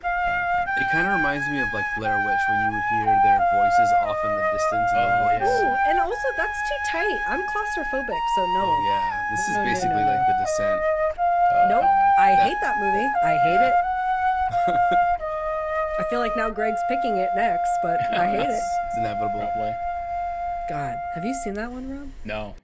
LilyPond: \new Staff \with { instrumentName = "flute" } { \time 4/4 \tempo 4 = 89 f''4 g''4 gis''4 g''4 | gis''8 g''8 f''4 dis''4 f''4 | g''4 gis''2. | ais''4. gis''4 fis''4 dis''8~ |
dis''8 f''4 g''4 gis''4 f''8~ | f''8 fis''4 f''4 dis''4.~ | dis''8 f''2.~ f''8~ | f''1 | }